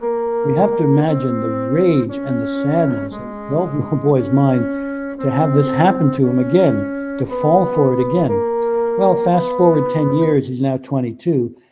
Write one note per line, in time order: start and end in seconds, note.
0.00 1.03 A#3
1.06 2.07 C4
2.07 3.10 C#4
3.10 4.13 G#3
4.15 5.17 C#4
5.17 6.21 C4
6.21 7.24 C#4
7.27 8.27 B3
8.27 9.30 A#3
9.30 10.34 B3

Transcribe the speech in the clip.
We have to imagine the rage and the sadness in a 12 year old boy's mind to have this happen to him again, to fall for it again. Well, fast forward 10 years, he's now 22.